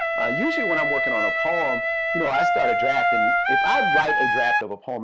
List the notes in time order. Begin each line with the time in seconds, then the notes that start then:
0.00 E5
2.32 F5
3.45 G5
4.06 G#5